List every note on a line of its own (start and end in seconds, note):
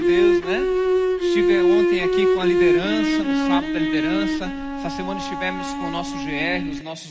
0.00 0.40 F4
0.43 1.19 F#4
1.19 1.99 F4
1.99 2.39 F#4
2.41 2.81 F4
2.83 3.23 D#4
3.23 3.61 C#4
3.61 4.41 D#4
4.41 6.81 C#4